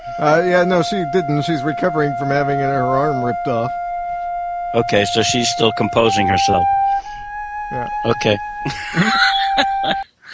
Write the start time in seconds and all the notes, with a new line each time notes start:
0.00 F5
6.01 G5
7.02 G#5
9.02 G5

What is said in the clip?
Uh, yeah, no, she didn't. She's recovering from having her arm ripped off. Okay, so she's still composing herself. Yeah. Okay. Be-